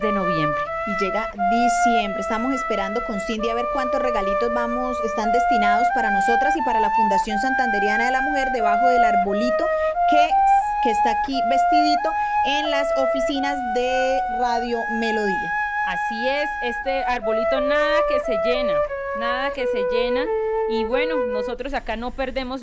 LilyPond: \new Staff \with { instrumentName = "flute" } { \time 4/4 \tempo 4 = 89 d''4 e''4 f''4 e''4~ | e''4 d''2~ d''8. f''16~ | f''8. g''4 a''4 g''4~ g''16~ | g''8. f''4 dis''4 f''8 g''8 gis''16~ |
gis''8. f''4 gis''4 e''4 fis''16~ | fis''4.~ fis''16 gis''2~ gis''16~ | gis''4 fis''8 e''8 d''4 e''8 d''8 | cis''4 b'4 a'4 b'4 | }